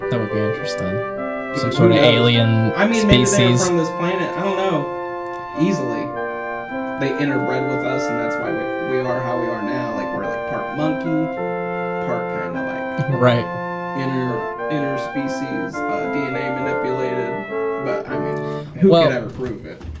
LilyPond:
<<
  \new Staff \with { instrumentName = "trumpet" } { \time 4/4 \tempo 4 = 103 d''2 e''4 f''4 | g''4 a''2.~ | a''2~ a''8 g''4.~ | g''8 f''2 g''4 a''8~ |
a''4. g''4. f''4~ | f''4. g''4 a''4.~ | a''4 g''2 f''4~ | f''4 e''2 d''4 | }
  \new Staff \with { instrumentName = "horn" } { \time 4/4 b'8 c''8 d''4. c''8 a'4 | c''1~ | c''4. d''2 c''8 | ais'8 a'4 d''4 c''4.~ |
c''8 d''2 c''4.~ | c''1~ | c''8 d''16 e''16 d''4 c''8 ais'8 a'4 | d''8 c''8 ais'4 a'8 g'8 fis'4 | }
  \new Staff \with { instrumentName = "trombone" } { \time 4/4 g'2. f'4 | e'4 f'2.~ | f'2.~ f'8 e'8~ | e'8 d'4 a'4 g'4 f'8~ |
f'2~ f'8 e'4 a'8~ | a'4. e'4 f'4.~ | f'2 e'4 f'8 e'8 | d'2 cis'4 a4 | }
  \new Staff \with { instrumentName = "tuba" } { \time 4/4 g8 a8 b8 g8 c'4 d'4 | c'8 ais8 a8 g8 f4 f'4~ | f'4. d'4 ais4 c'8~ | c'8 d'2 e'4 f'8 |
e'8 d'8 c'8 ais4 c'4 f8~ | f4. c'4 f4.~ | f8 a8 ais4 c'4 d'8 c'8 | ais8 a8 g4 a4 d4 | }
>>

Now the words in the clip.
that would be interesting. Some Who sort of knows? alien I mean, maybe they're species. from this planet. I don't know. Easily, they interbred with us, and that's why we, we are how we are now. Like we're like part monkey, part kind of like right. inner interspecies uh, DNA manipulated, but I mean, who Well- could ever prove it?